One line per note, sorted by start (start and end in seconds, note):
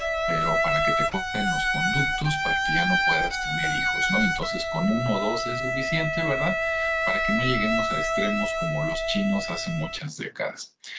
0.00 1.11 E5
1.13 2.24 F#5
2.24 3.30 G5
3.30 4.41 F#5
4.41 9.97 E5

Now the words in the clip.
pero para que te corten los conductos, para que ya no puedas tener hijos, ¿no? Entonces con uno o dos es suficiente, ¿verdad? Para que no lleguemos a extremos como los chinos hace muchas décadas.